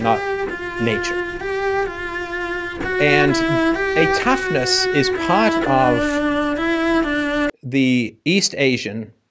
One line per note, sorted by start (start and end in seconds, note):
0.00 0.47 G4
0.49 1.40 F4
1.40 1.86 G4
1.86 2.80 F4
2.84 3.28 F#4
3.28 3.75 E4
3.75 4.21 G4
4.21 5.14 F#4
5.16 5.62 E4
5.64 6.56 D4
6.56 7.03 E4
7.03 7.50 D4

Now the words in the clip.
Not nature. And a toughness is part of the East Asian